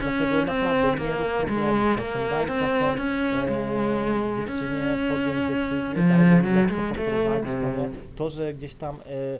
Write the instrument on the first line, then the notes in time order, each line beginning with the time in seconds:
cello
0.00 C#4
0.47 C4
0.97 A#3
1.49 G#3
1.98 A#3
2.47 C4
2.97 C#4
3.48 G#3
4.47 C#4
5.95 F3
6.43 F#3
6.69 G#3
6.97 A3
7.43 C3